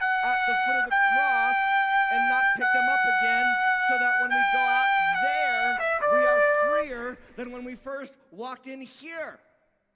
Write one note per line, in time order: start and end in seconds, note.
0.00 0.86 F#5
0.90 2.59 G5
2.59 4.30 F#5
4.30 5.14 G5
5.14 5.78 F#5
5.79 6.00 E5
6.01 6.87 D5